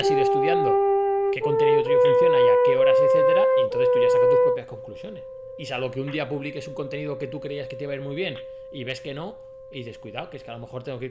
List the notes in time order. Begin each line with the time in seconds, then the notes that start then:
0.00 G4
1.41 A4
1.85 B4
2.77 C5
3.70 B4
4.59 C5